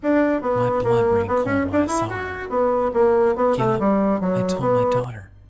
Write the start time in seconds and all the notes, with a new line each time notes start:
0.02 D4
0.41 B3
0.83 A#3
1.27 B3
1.44 C#4
1.72 D4
1.87 E4
2.09 F#4
2.49 B3
2.93 A#3
3.35 B3
3.57 A3
3.79 G3
4.20 F#3
4.60 B3